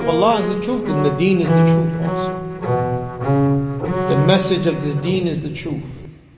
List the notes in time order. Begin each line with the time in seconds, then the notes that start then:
0.00 A#3
0.29 G#3
0.86 F#3
1.47 E3
2.05 F#3
2.65 B2
3.22 C#3
3.86 F#3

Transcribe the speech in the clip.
if Allah is the truth, then the deen is the truth also. The message of this deen is the truth.